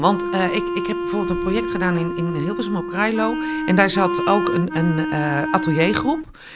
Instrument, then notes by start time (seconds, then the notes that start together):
clarinet
0.01 F4
3.12 D#4
3.91 F4
4.66 D#4